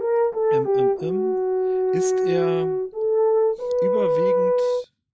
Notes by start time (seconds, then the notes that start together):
0.00 A#4
0.33 A4
0.64 G4
0.98 F#4
2.92 A4
3.58 B4